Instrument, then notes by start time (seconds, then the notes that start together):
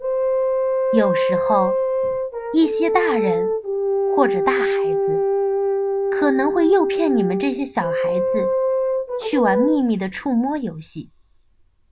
horn
0.00 C5
2.33 A#4
2.61 A4
3.63 G4
7.80 C5
9.08 B4
9.22 A4
9.32 B4